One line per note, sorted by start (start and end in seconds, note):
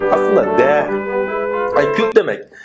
0.00 0.43 G3
0.00 0.41 B3
0.00 1.06 D4
0.00 0.41 G4
0.41 0.86 F#3
0.41 0.88 A3
0.41 0.84 A4
0.86 1.28 G3
0.86 1.05 G3
0.86 1.72 B4
1.05 1.27 B3
1.05 1.30 G4
1.27 1.71 G#3
1.27 1.48 E4
1.27 1.93 B4
1.52 1.72 F4
1.71 2.12 A3
1.71 2.12 E4
1.71 2.12 C5
1.93 2.12 A4